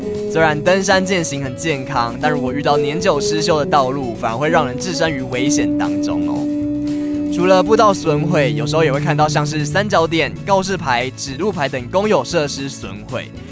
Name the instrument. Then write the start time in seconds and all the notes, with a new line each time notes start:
tuba
0.00 G#3
0.89 C#4
2.23 B3
2.67 A3
3.14 G#3
3.61 F#3
4.47 B3
4.91 C#4
5.36 D4
8.02 D3